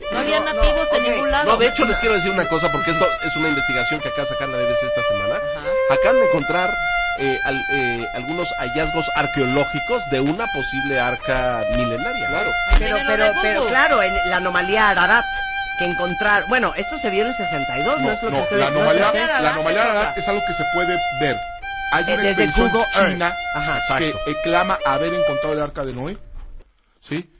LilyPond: \new Staff \with { instrumentName = "violin" } { \time 4/4 \tempo 4 = 75 d''2 f''4 e''4 | f''4 d''2 c''4 | f''4 g''4 f''2~ | f''4 g''4 dis''4 f''4 |
g''4 f''4 g''2~ | g''4 f''2 d''4 | dis''4 f''2 g''4~ | g''4 f''4 dis''4 d''4 | }